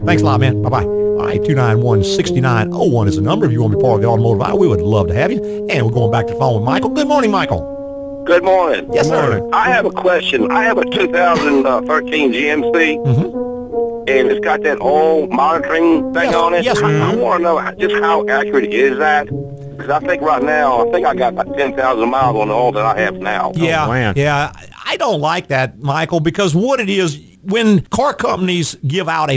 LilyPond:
\new Staff \with { instrumentName = "tuba" } { \time 4/4 \tempo 4 = 81 gis,4 gis4. g8 f4 | dis4 g4 gis2 | ais4 c'4 cis'2 | ais4 fis4 b2~ |
b4 ais4 b8 ais8 gis4 | fis4 cis'8 c'8 ais8 gis8 fis4 | gis2 cis4 cis'8 b8 | ais8 fis8 cis'4 cis4 fis4 | }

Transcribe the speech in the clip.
Thanks a lot, man. Bye-bye. All right, 291-6901 is the number. If you want to be part of the automotive hour, we would love to have you. And we're going back to the phone with Michael. Good morning, Michael. Good morning. Yes, Good sir. I have a question. I have a 2013 GMC, Mhm. and it's got that oil monitoring thing Yes, on it. yes. I, I want to know just how accurate is that? Because I think right now, I think I got about 10,000 miles on the oil that I have now. Yeah, man. yeah. I don't like that, Michael, because what it is, when car companies give out a